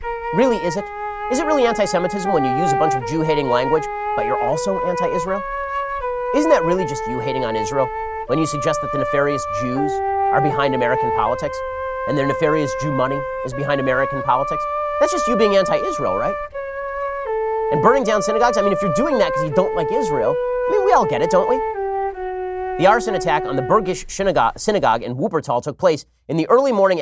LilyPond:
\new Staff \with { instrumentName = "flute" } { \time 4/4 \tempo 4 = 80 ais'4 gis'2 g'4 | ais'4 gis'4 b'4 cis''4 | b'4 a'2 d''4~ | d''4 g'4 a'4 c''4~ |
c''2 cis''4 d''4~ | d''2 cis''4 a'4 | d''4. c''8 a'4 b'4 | a'4 g'8 fis'2~ fis'8 | }